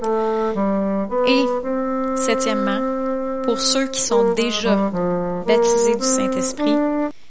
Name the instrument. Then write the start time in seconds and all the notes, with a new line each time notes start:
bassoon
0.00 A3
0.54 G3
1.08 B3
1.62 C4
4.09 A#3
4.35 G#3
4.63 G3
4.91 F3
5.44 A#3
5.98 C4
6.57 D4